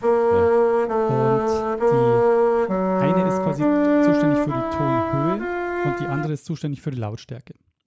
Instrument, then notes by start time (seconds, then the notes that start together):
bassoon
0.02 A#3
0.88 A3
1.79 A#3
2.68 F#3
3.57 D4
4.48 E4
5.39 F4